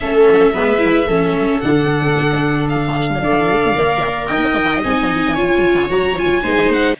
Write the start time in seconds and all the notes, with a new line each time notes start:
0.00 A3 C#4 A4 E5
0.53 G#3 B3 B4
0.78 E4
1.05 A3 C#4 A4
1.60 D3 D4 F#5
2.69 F5
3.19 D4 A4 D5
3.74 A#3 A#4
4.27 D#4 D#5 G5
4.83 C4 D#4 G#5
5.34 C#4 F4 C#5
5.88 F#3 F#4 A#5
6.17 F4 G#5
6.42 G#3 D#4 C5
6.72 F#5